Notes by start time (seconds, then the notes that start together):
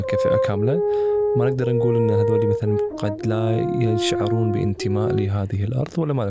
0.00 C5
0.50 G#4
1.58 A#4
2.63 G#4
2.90 D#4
3.18 F4
4.77 F#4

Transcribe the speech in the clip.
كفئة كاملة ما نقدر نقول إن هذول مثلا قد لا يشعرون بانتماء لهذه الأرض ولا ما له